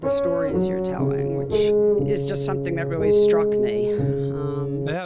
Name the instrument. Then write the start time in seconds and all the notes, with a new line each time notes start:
tuba
0.03 C#4
0.53 F#3
0.98 C#3
1.50 G#3
1.98 C#3
2.98 G#3
3.98 C#3